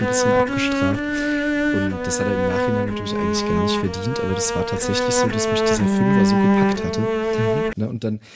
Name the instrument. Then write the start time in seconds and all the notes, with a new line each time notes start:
cello
0.00 B3
0.47 C#4
0.95 D4
1.90 B3
2.89 G#3
3.84 A#3
4.81 B3
5.30 A3
5.80 G3
6.75 A3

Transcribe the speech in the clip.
ein bisschen abgestraft. Und das hat er im Nachhinein natürlich eigentlich gar nicht verdient, aber das war tatsächlich so, dass mich dieser Fünfer so gepackt hatte. Mhm. Ne, und dann